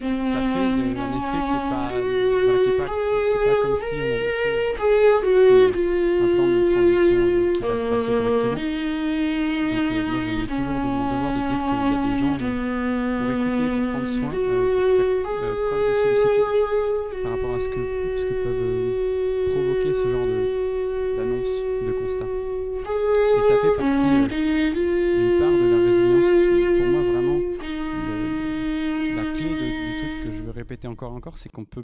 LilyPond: \new Staff \with { instrumentName = "viola" } { \time 4/4 \tempo 4 = 63 c'4 cis'4 fis'4 gis'4 | ais'4 gis'8 fis'8 f'2 | ais4 dis'2 cis'4~ | cis'4 b2 fis'4 |
gis'2 fis'2~ | fis'1 | gis'4 cis'8 dis'8 f'2~ | f'4 dis'2. | }